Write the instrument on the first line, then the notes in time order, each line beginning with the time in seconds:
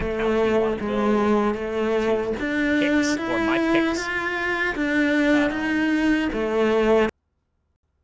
cello
0.00 A3
0.80 G#3
1.54 A3
2.39 D4
3.17 E4
3.96 F4
4.75 D4
5.50 D#4
6.32 A3